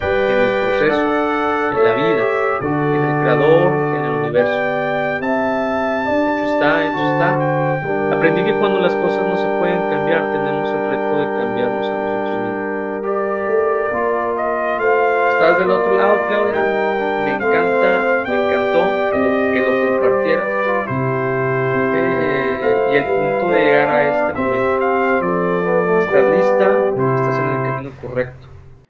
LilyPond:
<<
  \new Staff \with { instrumentName = "trumpet" } { \time 4/4 \tempo 4 = 69 g''4 fis''4 e''4 d''4~ | d''4 g''4 a''2~ | a''8 g''2.~ g''8~ | g''2. d''4~ |
d''8 dis''8 f''4 d''4 g''4 | f''4 g''4 dis''4 d''4 | c''2 f''2 | e''8 f''8 d''2 c''4 | }
  \new Staff \with { instrumentName = "horn" } { \time 4/4 d''2 cis''4 a'4~ | a'4 d''4 e''4 d''4 | c''4 ais'2.~ | ais'1~ |
ais'4 c''4 ais'2 | c''4 d''4. c''4 b'8 | g'2 c''8 b'8 c''8 d''8 | g'4 a'4 g'2 | }
  \new Staff \with { instrumentName = "trombone" } { \time 4/4 b'4 a'4. g'8 fis'4~ | fis'4 g'2. | fis'4 d'2.~ | d'2. g'4 |
f'2. dis'8 d'8 | c'4 g'2~ g'8. f'16 | e'2. d'4 | c'4. b16 a16 b4 e'4 | }
  \new Staff \with { instrumentName = "tuba" } { \time 4/4 g4 d'4 a4 d4~ | d4 b4 c'4 d'4 | d4 g2.~ | g2.~ g8 a8 |
ais4 a4 ais4 g4 | a4 b4 c'4 g4 | c4 c'8 b8 a8 g8 a8 b8 | c'4 f4 g4 c4 | }
>>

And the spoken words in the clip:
en el proceso, en la vida, en el creador, en el universo. Hecho está, hecho está. Aprendí que cuando las cosas no se pueden cambiar, tenemos el reto de cambiarnos a nosotros mismos. ¿Estás del otro lado, Claudia? Me encanta, me encantó que lo, que lo compartieras. Eh, y el punto de llegar a este momento. ¿Estás lista? Estás en el camino correcto.